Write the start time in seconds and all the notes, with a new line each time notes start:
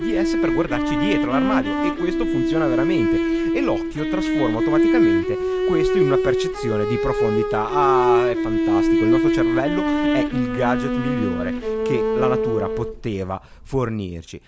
0.00 E4
0.69 D4
1.29 C4
1.64 D4
1.97 E4
3.96 D#4
4.57 E4
5.22 F#4
6.54 G#4
7.69 F#4
8.34 E4
9.63 D4
10.30 B3
11.61 A3